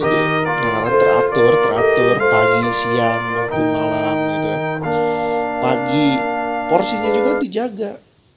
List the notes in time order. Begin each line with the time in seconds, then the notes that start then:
0.00 D#3 G4 A#4 D#5
0.44 A#3 F4 D5
0.85 A3 C5
1.30 A#3 A#4 D5
1.74 A3 G4 D#5
1.98 G3
2.18 A3 F4 C5 F5
2.62 A#3 A#4 D5
3.48 D#3 D#4 G5
4.82 A#3 D4 F5
7.00 G#3 B4